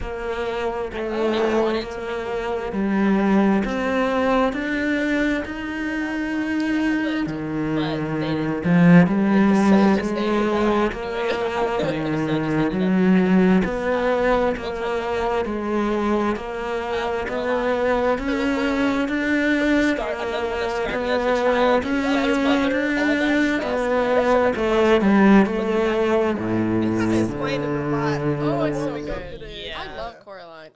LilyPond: \new Staff \with { instrumentName = "cello" } { \time 4/4 \tempo 4 = 66 ais4 a4 ais4 g4 | c'4 d'4 dis'2 | dis4. f8 g4 gis4 | ais4 dis4 fis4 b4 |
ais4 gis4 ais4 b4 | cis'4 d'4 ais4 b4 | cis'4 d'4 b4 a8 g8 | a4 a,4 d2 | }